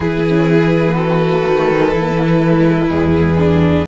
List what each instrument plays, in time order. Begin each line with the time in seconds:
0.00 cello E3, viola E4, violin G#4 B4
0.95 viola F#4, violin A4
1.46 cello D#3
1.91 cello E3, viola E4
2.89 cello E2, violin G#4
3.37 viola D4